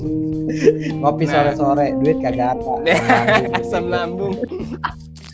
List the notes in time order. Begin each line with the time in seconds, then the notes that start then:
0.00 D#3
1.26 D#4
1.57 D4
1.87 C4
2.53 A#3